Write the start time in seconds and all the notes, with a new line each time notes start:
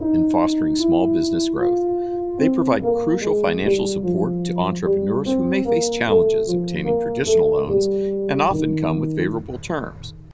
0.00 D#4
0.79 E4
1.58 F4
2.38 C4
2.83 A#3
3.20 G#3
3.64 G3
4.02 F3
4.84 G3
5.25 C4
5.65 A#3
6.07 A3
6.47 F3
6.84 A#3
7.25 A3
7.68 G3
8.50 D#3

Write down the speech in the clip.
in fostering small business growth. They provide crucial financial support to entrepreneurs who may face challenges obtaining traditional loans and often come with favorable terms,